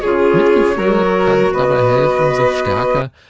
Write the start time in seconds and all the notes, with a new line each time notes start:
0.00 C#3 F4 G#4 C#5
0.75 F#3 F#4 A#4
1.52 B3 B4 D#5